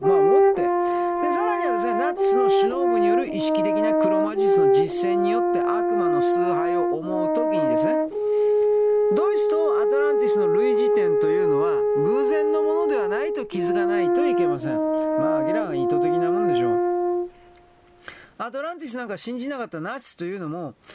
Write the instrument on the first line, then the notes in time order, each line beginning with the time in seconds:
horn
0.01 G4
0.55 F4
2.16 G4
2.71 F4
3.27 D#4
4.33 G4
4.88 F4
7.01 D#4
8.11 G#4
13.52 F4
14.58 D#4
15.67 F4